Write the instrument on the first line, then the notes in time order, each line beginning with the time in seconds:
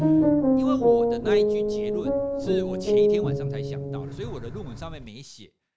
tuba
0.00 D#4
0.21 D4
0.41 C4
0.81 A#3
1.24 G#3
2.04 C#4
2.46 F#3
2.86 G#3
3.23 C#3